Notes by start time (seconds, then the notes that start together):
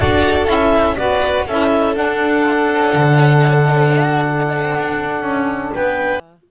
0.00 D4 F#4 A4 D5
0.46 C#4 E4 E5
0.96 B3 F#4 B4 D5
1.47 C#4 E4 A4 E5
1.94 D4 F#5
2.93 D3
4.76 D4
5.22 C#4
5.74 B3 B4 G5